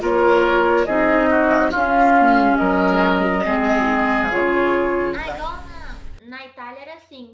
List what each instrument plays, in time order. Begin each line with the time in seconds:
0.00 bassoon A#3, clarinet F4, oboe A#4, flute C#5
0.85 bassoon C4, clarinet D#4, oboe G#4, flute D#5
1.29 oboe F#4
1.70 bassoon C#4, clarinet C#4, oboe F4, flute F5
2.56 bassoon F#3, oboe A#4, flute D#5
3.44 bassoon G#3, clarinet C4, oboe G#4
4.30 bassoon C#3, clarinet F4, flute C#5